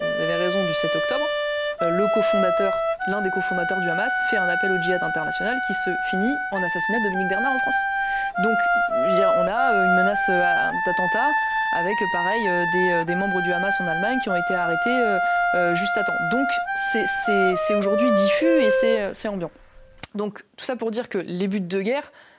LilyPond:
\new Staff \with { instrumentName = "clarinet" } { \time 4/4 \tempo 4 = 101 d''2. e''4~ | e''4 fis''2.~ | fis''2. a''4 | g''2 f''4 e''4 |
f''4 g''4 a''2 | ais''4 a''4 g''2 | f''1 | g''4 f''8 dis''8 d''4 c''4 | }